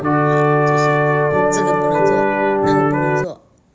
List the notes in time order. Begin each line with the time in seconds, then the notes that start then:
0.00 D3 F#4 A4 D5
1.31 F#3 D4
1.93 G3 B4
2.29 G4
2.62 D3 A4
2.92 F#4 B4